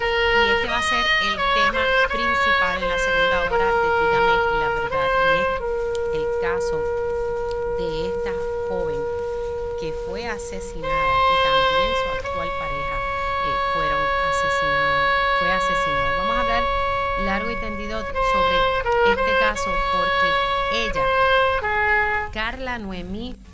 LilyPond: \new Staff \with { instrumentName = "oboe" } { \time 4/4 \tempo 4 = 86 ais'4 dis''4 cis''8 c''8 cis''4 | c''4 ais'2 c''4 | ais'1~ | ais'2.~ ais'8 c''8~ |
c''4. cis''2~ cis''8~ | cis''1~ | cis''2 c''4 ais'8 c''8 | cis''2 c''4 gis'4 | }